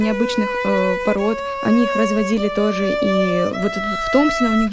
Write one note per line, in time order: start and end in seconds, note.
0.00 1.17 B4
1.18 2.36 C#5
2.36 3.52 D5
3.52 4.70 E5